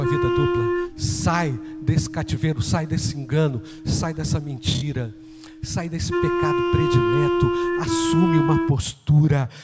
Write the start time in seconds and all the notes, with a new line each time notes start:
0.00 F4
0.87 D#4
6.09 F4
7.85 E4